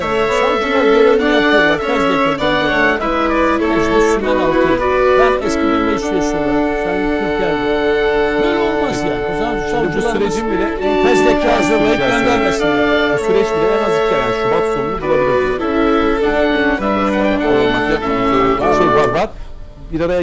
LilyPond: <<
  \new Staff \with { instrumentName = "oboe" } { \time 4/4 \tempo 4 = 100 e''2 fis''4 e''4 | fis''4 e''8 d''8 cis''4 b'4 | d''4 e''4 fis''2~ | fis''1~ |
fis''4 a'4 a''4 g''4~ | g''4 f''4 e''2~ | e''4 d''4 e''4 fis''4 | e''8 fis''16 g''16 fis''4 e''4 d''4 | }
  \new Staff \with { instrumentName = "violin" } { \time 4/4 cis''4 a'4 d''4 cis''4 | d''8 cis''8 b'4 a'4 fis'4 | b'4 a'2.~ | a'1~ |
a'2 d''2 | e''4 d''4 cis''2~ | cis''4 b'4 a'2 | b'4 a'4. g'8 fis'4 | }
  \new Staff \with { instrumentName = "viola" } { \time 4/4 a'1 | d'4 e'2 dis'8 e'8 | fis'4 e'4 d'2~ | d'1~ |
d'4. e'8 fis'4 d'4 | a'1~ | a'4 fis'4 e'4 d'8 cis'8 | d'2 cis'4 a4 | }
  \new Staff \with { instrumentName = "bassoon" } { \time 4/4 a8 b8 cis'4 d'4 cis'4 | b8 a8 gis4 a4 b4~ | b4 cis'4 d'2 | d1~ |
d2 d'2 | cis'4 d'4 a2~ | a4 b4 cis'4 d'4 | g4 a4 a,4 d4 | }
>>